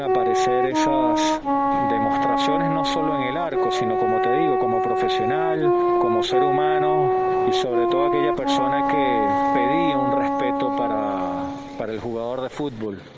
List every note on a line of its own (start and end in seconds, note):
0.00 0.68 F#4
0.68 1.38 D#4
1.39 3.48 C#4
3.48 5.57 F#4
5.57 6.25 F4
6.25 7.65 F#4
7.66 8.36 F4
8.37 11.86 C#4